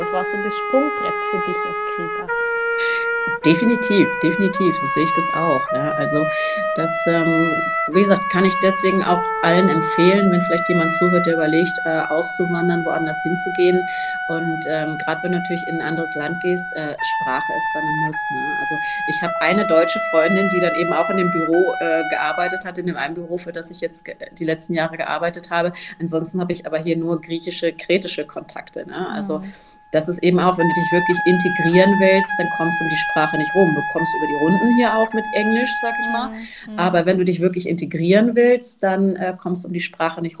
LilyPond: \new Staff \with { instrumentName = "trumpet" } { \time 4/4 \tempo 4 = 53 gis'2 ais'4 b'4 | cis''4 dis''4 e''4 cis''4 | a'4 e''4 fis''2~ | fis''2. a''4 |
gis''4 e''2 fis''4 | gis''1~ | gis''2. a''8 gis''8 | a''8 gis''4. a''4 gis''4 | }